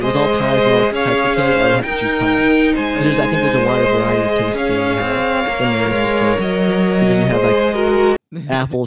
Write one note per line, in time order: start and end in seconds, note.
0.00 0.91 G#3
0.00 1.82 G#4
0.00 0.92 C5
0.00 0.92 D#5
0.91 1.82 C#4
0.91 1.35 C#5
0.91 1.82 F5
1.35 1.80 C5
1.82 3.64 D#4
1.82 2.74 D#4
1.82 2.73 A#4
1.82 2.73 G5
2.73 4.53 G#3
2.73 4.55 C5
2.73 3.66 G#5
3.65 5.46 G#4
3.65 4.56 D#5
4.53 4.99 C#4
4.53 7.29 C#5
4.53 6.38 F5
5.00 5.46 C4
5.46 5.91 A#3
5.46 7.28 A#4
5.91 6.36 G#3
6.38 7.29 F#3
6.38 8.16 D#5
7.28 8.16 G#3
7.28 7.73 G#4
7.28 7.73 C5
7.73 8.16 F#4
7.73 8.16 A#4